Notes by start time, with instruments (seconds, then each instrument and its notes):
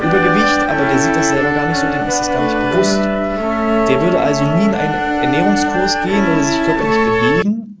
0.00 double bass B3, cello D4, oboe D5, flute G5
0.70 double bass C#4, cello E4, oboe A4
1.35 double bass D4, cello D4, flute F#5
1.71 double bass C#4
2.04 double bass B3, oboe B4
2.37 double bass A3
2.72 double bass G3, flute E5
3.36 double bass A3, cello C#4, oboe A4
4.72 cello D4, double bass D4, flute F#5
5.73 flute G5
6.05 double bass C#4, cello E4, flute A5
6.77 double bass A3, cello A4, oboe C#5